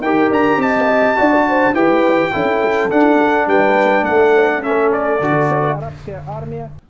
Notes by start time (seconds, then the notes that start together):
0.00 D#4 G4 A#4 G5
0.30 D4 A#5
0.56 C4 D#5 A5
1.16 D4 F#4 D5
1.48 C5
1.73 E4 G4 B4 G5
2.32 C#4 E4 A4
2.90 D4 F#5
3.46 G3 B4 G5
4.04 A3 A4 F#5
4.63 C#4 E5
4.92 D5
5.20 D3 F#4